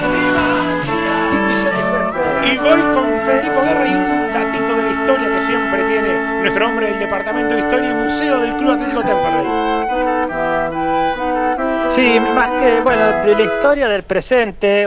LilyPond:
<<
  \new Staff \with { instrumentName = "flute" } { \time 4/4 \tempo 4 = 140 b'2 cis''2 | d''4 e''4 d''4 e''4 | fis''2 e''2~ | e''1~ |
e''4 fis''2.~ | fis''4 g''4 fis''2 | e''4 g''4 fis''4 e''4 | fis''2 e''2 | }
  \new Staff \with { instrumentName = "oboe" } { \time 4/4 fis'4. gis'8 a'2~ | a'4 g'4 fis'4 a'4~ | a'1~ | a'1~ |
a'1~ | a'4 b'4 c''4 b'8 a'8 | g'4 b'4. a'8 g'4 | c''4 b'8 a'8 gis'4 b'4 | }
  \new Staff \with { instrumentName = "clarinet" } { \time 4/4 d'2 e'2 | a4 b8 cis'8 d'4. cis'8 | d'2 cis'2~ | cis'1~ |
cis'4 d'2.~ | d'4. e'4. dis'4 | b4 e'4 dis'4 e'4~ | e'4 dis'4 b4 gis'4 | }
  \new Staff \with { instrumentName = "bassoon" } { \time 4/4 b,4 b4 a4 g4 | fis4 e4 d4 a4 | d8 e8 fis8 d8 a2~ | a1~ |
a4 d2. | d'8 cis'8 b4 a4 b4 | e2 b4 c'8 b8 | a4 b4 e4 e'4 | }
>>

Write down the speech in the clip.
arriba, tira. DJ Pepe. Y voy con Federico Guerra y un datito de la historia que siempre tiene nuestro hombre del Departamento de Historia y Museo del Club Atlético Temperley. Sí, más que, bueno, de la historia del presente,